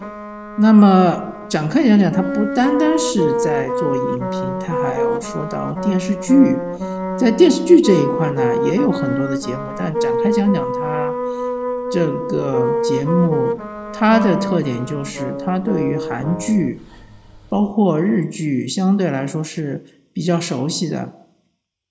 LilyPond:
\new Staff \with { instrumentName = "bassoon" } { \time 4/4 \tempo 4 = 115 gis1 | cis'4 b4 ais4 b4 | fis4 b8 ais8 gis4 fis4 | f4 fis2 b4 |
ais8. b16 cis'4 gis4 ais4 | b1 | ais4 b8 ais8 gis4 g4 | gis4 cis4 dis4 gis,4 | }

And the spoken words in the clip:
那么展开讲讲，它不单单是在做影评，它还有说到电视剧，在电视剧这一块呢，也有很多的节目，但展开讲讲它这个节目。它的特点就是，它对于韩剧，包括日剧，相对来说是比较熟悉的。